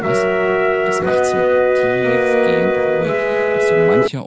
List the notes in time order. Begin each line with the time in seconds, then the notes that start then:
0.00 F#3 F#4 A#4 E5
1.01 B3 B4 D#5
2.03 A#3
3.05 G#3 G#4 E5